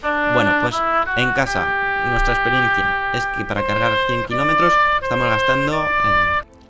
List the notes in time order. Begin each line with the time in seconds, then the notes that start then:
0.03 D4
0.70 E4
1.05 F#4
1.45 G4
3.55 C5
4.30 D5
5.01 C5
5.71 D5